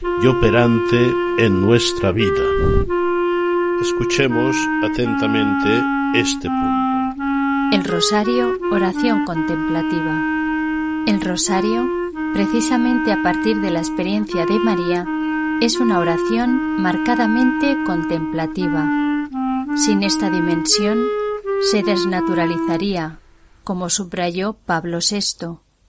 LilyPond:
\new Staff \with { instrumentName = "clarinet" } { \time 4/4 \tempo 4 = 84 f'2. g'4 | f'2 dis'4 cis'4~ | cis'4 c'4 cis'4 gis'8 fis'8 | f'8 d'8 dis'2. |
f'4 dis'2. | f'4 dis'4 f'4 dis'4~ | dis'2 d'4 c'8 d'8 | dis'4 gis'4 g'8 f'8 e'4 | }